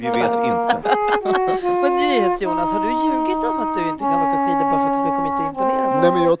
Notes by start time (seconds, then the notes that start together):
0.00 A#3
0.83 G#4
1.20 F#4
1.59 F4
2.40 D#4
3.96 C#4
5.52 C4